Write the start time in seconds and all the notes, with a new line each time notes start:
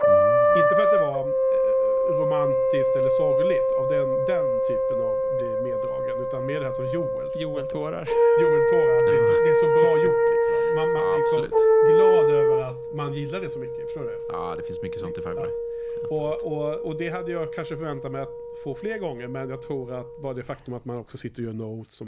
0.00 D5
1.13 C5
8.06 A#4
11.52 A4
12.66 A#4